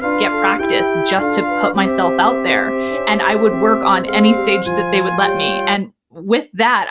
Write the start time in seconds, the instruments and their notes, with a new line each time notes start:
0.00 tuba D4, trombone F4, horn B4, trumpet F5
0.30 horn A4
0.55 tuba E4, horn G4, trumpet G5
0.61 trombone E4
1.16 tuba D4, trombone F4, horn A4, trumpet F5
1.47 horn B4
1.73 tuba C4, trombone G4, horn C5, trumpet E5
2.90 tuba C#4
3.50 tuba C4
4.06 tuba G#3, trombone C4, trumpet F5
4.34 tuba G3
4.65 tuba F3, trombone F4, trumpet G#5
5.20 tuba G3, horn C#5, trumpet G5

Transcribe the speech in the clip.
get practice just to put myself out there and i would work on any stage that they would let me and with that,